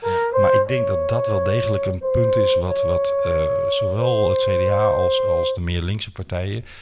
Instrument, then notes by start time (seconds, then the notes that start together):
horn
0.02 A#4
0.32 C5
0.66 C#5
2.01 C5
2.65 C#5
3.97 C5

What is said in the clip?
ja. Maar ik denk dat dat wel degelijk een punt is wat, wat eh, zowel het CDA als, als de meer linkse partijen